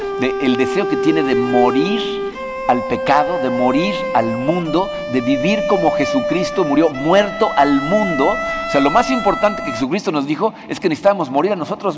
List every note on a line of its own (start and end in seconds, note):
0.00 2.31 G4
2.33 4.64 C5
4.65 6.93 D5
6.93 9.82 E5